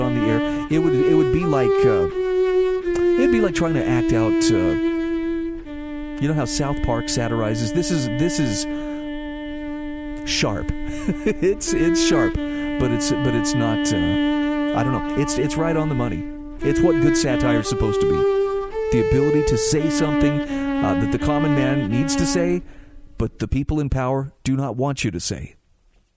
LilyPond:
\new Staff \with { instrumentName = "viola" } { \time 4/4 \tempo 4 = 85 d'4 fis'4 g'4 fis'4 | f'4 e'2. | d'1~ | d'1~ |
d'8 e'4 d'2~ d'8~ | d'2.~ d'8 e'8~ | e'8 d'8 g'4. a'4. | d'4 cis'4 d'4 cis'4 | }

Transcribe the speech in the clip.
on the air. It would it would be like uh, it'd be like trying to act out uh, you know how South Park satirizes this is this is sharp. it's it's sharp, but it's but it's not. Uh, I don't know. It's it's right on the money. It's what good satire is supposed to be. The ability to say something uh, that the common man needs to say, but the people in power do not want you to say.